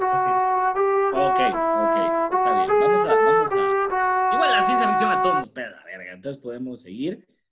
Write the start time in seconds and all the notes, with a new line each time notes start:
0.00 F#4
0.75 G4
1.15 F#4
1.53 E4
2.31 F#4
2.67 G#4
3.07 A4
3.50 G4
3.90 F#4